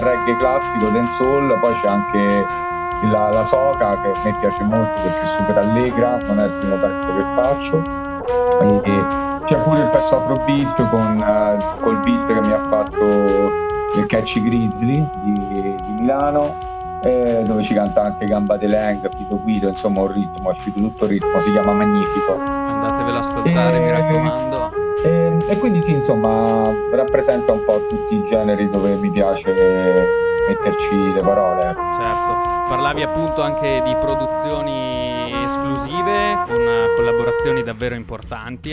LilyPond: \new Staff \with { instrumentName = "trombone" } { \time 4/4 \tempo 4 = 51 f'1 | dis'4 cis'2 b8 cis'8 | dis'4 e'8 dis'8 cis'4 gis'4 | fis'1~ |
fis'2 gis'4 cis'4 | dis'4 gis'2.~ | gis'4 ais'4 gis'8 fis'8 f'4 | dis'2 cis'8 f'8 ais'4 | }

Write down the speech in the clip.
reggae classico, dancehall, poi c'è anche la, la soca che a me piace molto perché è super allegra, non è il primo pezzo che faccio. E c'è pure il pezzo Afrobeat con eh, col beat che mi ha fatto il Catchy Grizzly di, di Milano, eh, dove ci canta anche Gamba de Lang, Pito Guido, insomma un ritmo, è uscito tutto il ritmo, si chiama Magnifico. Andatevelo ad ascoltare, mi Eh, raccomando. E, e quindi sì, insomma, rappresenta un po' tutti i generi dove mi piace metterci le parole. Certo, parlavi appunto anche di produzioni esclusive con collaborazioni davvero importanti,